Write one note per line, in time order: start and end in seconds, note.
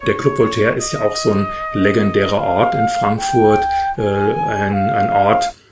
0.00 0.77 C#5
0.78 2.35 D#5
2.37 3.16 F5
3.16 3.95 G5
3.97 4.72 G#5
4.72 5.51 F5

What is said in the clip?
Der Club Voltaire ist ja auch so ein legendärer Ort in Frankfurt, äh, ein, ein Ort,